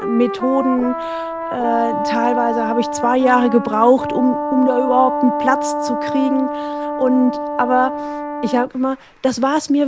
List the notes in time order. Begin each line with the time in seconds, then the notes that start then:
0.00 G4
0.39 F4
0.80 E4
1.62 D4
3.17 C#4
3.96 D4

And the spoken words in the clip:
Methoden. Äh, teilweise habe ich zwei Jahre gebraucht, um, um da überhaupt einen Platz zu kriegen. Und aber ich habe immer, das war es mir